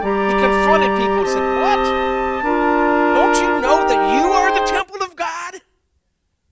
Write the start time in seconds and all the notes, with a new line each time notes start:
0.00 G3 G4 D5 A#5
1.22 C4 D#5 A5
2.42 D4 F4 A#4
3.62 D#4 G4 G5
4.22 G#4 C5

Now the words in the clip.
he confronted people and said, What? Don't you know that you are the temple of God?